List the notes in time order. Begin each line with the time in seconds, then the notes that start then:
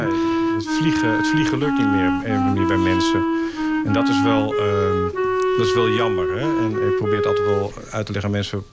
0.00 E4
0.63 D#4
1.59 C#4
2.25 C4
2.55 E4
3.53 D#4
3.84 C#4
4.47 G#4
5.13 F#4
6.38 E4
6.70 F#4
7.01 G#4